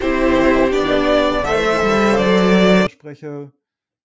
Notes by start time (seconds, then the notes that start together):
0.00 C4 E4 G4 C5
0.70 B3 D4 D5
1.45 A3 A4 C5 E5
1.82 G3
2.16 F#3 D5